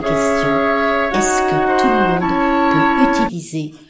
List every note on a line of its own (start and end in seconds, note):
0.00 1.09 C#4
0.00 1.09 G#4
0.00 1.67 C#5
0.00 1.10 E5
1.10 2.21 D#4
1.10 2.18 F#4
1.10 2.20 F#5
1.67 2.20 C5
2.18 3.29 C#4
2.18 3.27 E4
2.18 3.29 C#5
2.18 3.29 A5